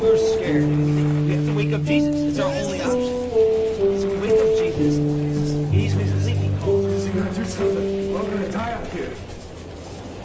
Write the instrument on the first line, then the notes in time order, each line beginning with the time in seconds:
tuba
0.00 A3
0.45 D3
1.87 D4
2.35 C#4
2.84 B3
3.31 A3
3.78 G3
4.26 A3
4.75 D3
5.69 G2
6.64 G3
7.12 F#3
7.58 G3